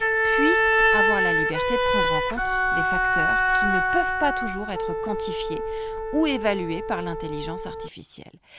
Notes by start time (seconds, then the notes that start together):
0.00 A4
1.53 B4
2.36 F#4
4.73 A4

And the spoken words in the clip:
puissent avoir la liberté de prendre en compte des facteurs qui ne peuvent pas toujours être quantifiés ou évalués par l'intelligence artificielle.